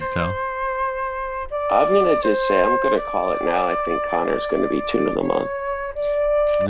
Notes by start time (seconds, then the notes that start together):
0.00 C5
1.50 D5
2.23 C5
2.96 D5
5.19 C#5
5.94 D5